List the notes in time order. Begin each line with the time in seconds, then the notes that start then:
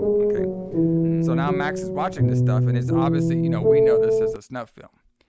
0.00 G#3
0.35 F#3
0.73 E3
1.45 F#3
2.19 B2
2.88 E3
3.62 A3